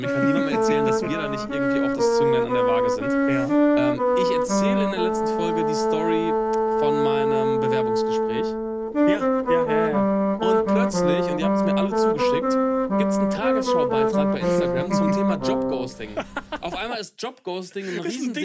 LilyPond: \new Staff \with { instrumentName = "bassoon" } { \time 4/4 \tempo 4 = 121 cis'4 a4 gis4 cis'4 | ais4 b4 cis'4 d'4 | b4 g4 a2~ | a1~ |
a2 d'8 c'8 b8 a8 | g4 a8 g8 f4 g4 | a8 b8 c'4 g4 c'8 b8 | a8 g8 f4 g4 c4 | }